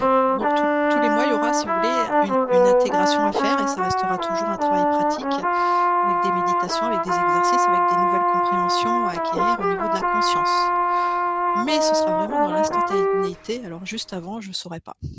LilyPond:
\new Staff \with { instrumentName = "trombone" } { \time 4/4 \tempo 4 = 144 c'4 d'2. | e'4 d'8 c'8 b4 d'4 | cis'4 fis'4 e'4 d'4~ | d'8 cis'8 f'2. |
e'4 f'2.~ | f'2 e'8 f'8 g'8 e'8 | f'1 | dis'4. d'8 dis'8 f'8 g'4 | }